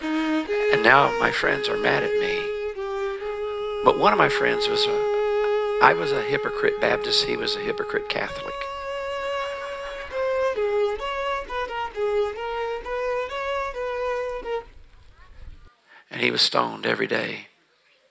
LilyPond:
\new Staff \with { instrumentName = "violin" } { \time 4/4 \tempo 4 = 131 dis'4 gis'4 ais'4 gis'4~ | gis'2 g'4 gis'4~ | gis'1~ | gis'1~ |
gis'2 cis''2~ | cis''2 c''4 gis'4 | cis''4 b'8 ais'8 gis'4 ais'4 | b'4 cis''4 b'4. ais'8 | }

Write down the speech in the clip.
And now my friends are mad at me. But one of my friends was a, I was a hypocrite Baptist, he was a hypocrite Catholic. And he was stoned every day